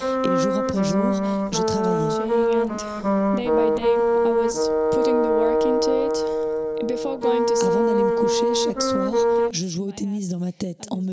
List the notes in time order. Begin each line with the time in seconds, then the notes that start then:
0.00 C4
0.74 G3
1.52 A3
2.28 A#3
2.68 G#3
3.02 G3
3.44 D#3
3.80 A#3
4.53 D#3
7.20 A#3
8.75 C4
9.11 A#3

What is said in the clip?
Et jour après jour, je travaillais. Avant d'aller me coucher chaque soir, je jouais au tennis dans ma tête en me